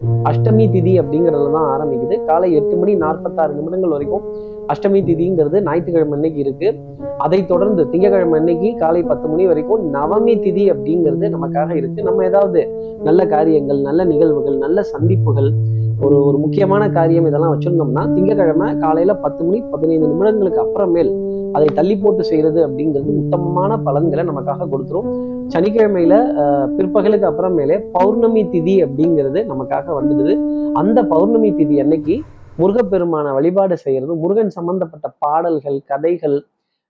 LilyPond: \new Staff \with { instrumentName = "tuba" } { \time 4/4 \tempo 4 = 60 ais,4 ais4. gis8 fis4 | gis4 cis2 cis'8 b8 | ais4 b4 gis4 e4 | a4 gis4 a4 a,4 |
d2 d'4 cis'4 | b8 a8 g4 a4 d4 | fis4 b8 cis'8 d'4 a4 | b4 cis'4 d'2 | }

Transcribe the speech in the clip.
அஷ்டமி திதி அப்படிங்கிறதுல தான் ஆரம்பிக்குது. காலை எட்டு மணி நாற்பத்தாறு நிமிடங்கள் வரைக்கும் அஷ்டமி திதிங்கிறது ஞாயிற்றுக்கிழமை அன்னைக்கு இருக்கு. அதை தொடர்ந்து திங்கக்கிழமை அன்னைக்கு காலை பத்து மணி வரைக்கும் நவமி திதி அப்படிங்கிறது நமக்காக இருக்கு. நம்ம ஏதாவது நல்ல காரியங்கள் நல்ல நிகழ்வுகள் நல்ல சந்திப்புகள் ஒரு ஒரு முக்கியமான காரியம் இதெல்லாம் வச்சிருந்தோம்னா திங்கக்கிழமை காலையில பத்து மணி பதினைந்து நிமிடங்களுக்கு அப்புறமேல் அதை தள்ளி போட்டு செய்யறது அப்படிங்கிறது உத்தமமான பலன்களை நமக்காக கொடுத்துரும். சனிக்கிழமையில பிற்பகலுக்கு அப்புறமேலே பௌர்ணமி திதி அப்படிங்கிறது நமக்காக வந்துடுது. அந்த பௌர்ணமி திதி அன்னைக்கு முருகப்பெருமான வழிபாடு செய்யறது முருகன் சம்பந்தப்பட்ட பாடல்கள் கதைகள்